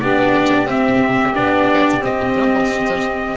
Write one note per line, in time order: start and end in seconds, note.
0.00 0.67 B3
0.00 0.66 D4
0.00 3.36 G4
0.00 0.67 D5
0.66 1.34 C4
0.66 1.35 E5
1.34 2.01 B3
1.34 2.00 D4
1.34 2.03 D5
2.00 3.35 C4
2.00 3.36 D#5